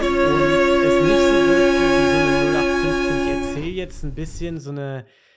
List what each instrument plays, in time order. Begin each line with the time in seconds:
0.00 cello C#4, viola F4, violin C#5
1.03 violin G#5